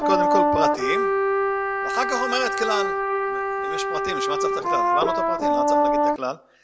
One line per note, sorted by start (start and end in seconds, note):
0.00 0.77 D4
0.78 4.62 G4
4.63 5.01 F4
5.03 5.40 E4
5.40 6.16 D4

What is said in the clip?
קודם כל פרטים, ואחר כך אומרת כלל. אם יש פרטים, בשביל מה צריך את הכלל? הבנו את הפרטים, למה צריך להגיד את הכלל?